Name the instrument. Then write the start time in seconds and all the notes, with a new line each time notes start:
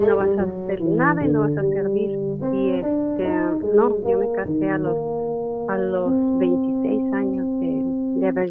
tuba
0.00 A3
0.20 G3
0.38 F#3
0.79 E3
1.21 D3
1.58 G3
2.41 C4
2.82 D4
3.24 D#4
3.61 G#3
4.04 A#3
4.45 D#3
4.83 A#3
6.04 C4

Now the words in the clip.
no vas a hacer nada y no vas a servir. Y este, no, yo me casé a los a los 26 años de, haber